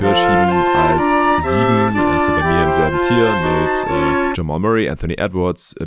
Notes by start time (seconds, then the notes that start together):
0.00 F3 F4 A4 F5
0.46 F4 C5 A5
0.74 E4
0.97 D4 D5 A#5
1.42 C4 G4 E5 A5
1.93 D4 F4 D5
2.40 E4 G4 G5
2.65 C5
2.87 F4 A5
3.39 D#4 F#4
3.86 C#4 F4 C#5